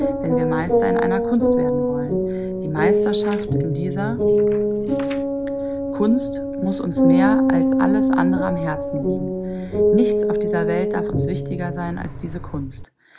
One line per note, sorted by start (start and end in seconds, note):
0.00 0.29 C#4
0.29 0.63 B3
0.69 1.39 A#3
1.40 2.09 B3
2.09 2.77 F#3
2.77 3.46 G#3
3.50 4.18 C#3
4.18 4.87 G#3
4.87 6.96 C#4
6.96 8.35 C4
8.36 9.02 C#4
9.02 9.72 F#3
9.73 11.12 G#3
11.13 11.83 C#3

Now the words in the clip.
wenn wir Meister in einer Kunst werden wollen. Die Meisterschaft in dieser Kunst muss uns mehr als alles andere am Herzen liegen. Nichts auf dieser Welt darf uns wichtiger sein als diese Kunst.